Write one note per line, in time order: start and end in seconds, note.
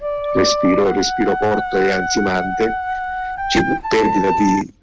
0.00 0.84 D5
0.84 3.36 F#5
3.36 3.79 G5
3.82 4.61 A5